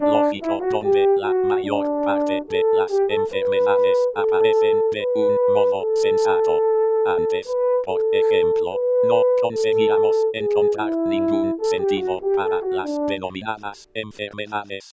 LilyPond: \new Staff \with { instrumentName = "horn" } { \time 4/4 \tempo 4 = 145 d'4 e'8 fis'8 g'4 fis'4 | d'2 a'4 g'8 a'8 | b'2 a'2 | b'2 a'2~ |
a'2 b'4 a'4~ | a'4 b'2 a'4~ | a'4 gis'4 e'2 | a'8 g'8 fis'8 g'8 a'8 fis'8 d'4 | }